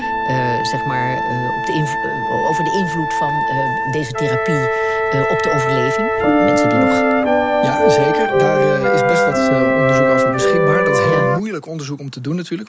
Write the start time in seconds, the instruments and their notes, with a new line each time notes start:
0.00 tuba A3, trombone E4, horn C#5, trumpet A5
4.14 trombone A4, trumpet E5
6.20 tuba D4, horn D5, trumpet F5
6.73 tuba C4
7.24 tuba B3, trombone D4, trumpet G5
7.78 tuba A3
8.28 tuba G3, trombone G4, horn C5
8.80 horn B4, trumpet F5
9.31 tuba C4, horn C5, trumpet E5
10.33 tuba G3, horn B4, trumpet D5
10.87 trombone F4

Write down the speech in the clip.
eh, zeg maar, eh, op de eh, over de invloed van deze therapie op de overleving voor mensen die nog. Ja, zeker. Daar is best wat onderzoek over beschikbaar. Dat is heel Ja. moeilijk onderzoek om te doen natuurlijk.